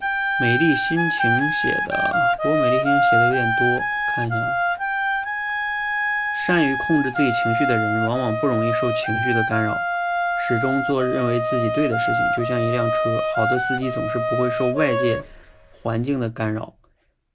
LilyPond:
\new Staff \with { instrumentName = "clarinet" } { \time 4/4 \tempo 4 = 126 g''2 gis''8 g''8 gis''4 | g''8 f''8 dis''4 f''4 g''4 | gis''4 f''4 g''4 gis''4~ | gis''2. f''4~ |
f''4 dis''2 g''4 | f''2. dis''4~ | dis''4 f''4 dis''2 | f''8 fis''8 dis''2 cis''4 | }